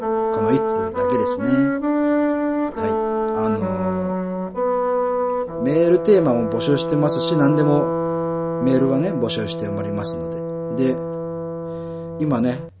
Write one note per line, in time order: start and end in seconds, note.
0.00 0.91 A3
0.93 1.36 B3
1.36 1.80 C#4
1.80 2.71 D4
2.75 3.59 A3
3.59 4.50 F#3
4.54 5.45 B3
5.47 12.69 E3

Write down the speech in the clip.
この1通だけですね。はい。あの、メールテーマも募集してますし、何でもメールはね、募集しておりますので。で、今ね、